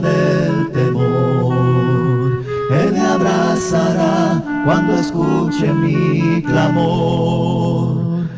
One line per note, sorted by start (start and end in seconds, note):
0.00 0.44 F#4
0.44 0.69 E4
0.70 0.95 F#4
0.95 1.45 G#4
1.47 2.43 F#4
2.43 2.93 G#4
2.96 3.93 F#4
3.93 4.42 E4
4.42 5.16 D4
5.16 5.41 C#4
5.43 5.64 D4
5.64 5.89 E4
5.91 6.15 F#4
6.16 6.40 E4
6.40 6.89 D4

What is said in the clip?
del temor. Él me abrazará cuando escuche mi clamor.